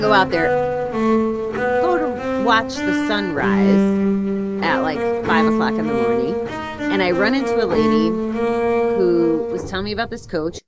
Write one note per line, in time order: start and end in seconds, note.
0.00 0.31 C4
0.32 0.92 B3
0.92 1.54 A3
1.56 2.18 B3
2.18 2.75 C4
2.75 3.37 D4
3.40 4.64 G3
4.64 4.94 C4
4.94 5.25 A#3
5.26 5.85 A3
5.85 6.47 A#3
6.48 6.78 D#4
6.78 7.09 D4
7.10 7.39 C4
7.39 7.70 A#3
7.72 8.34 A3
8.34 9.57 A#3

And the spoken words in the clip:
go out there, go to watch the sunrise at like five o'clock in the morning. And I run into a lady who was telling me about this coach.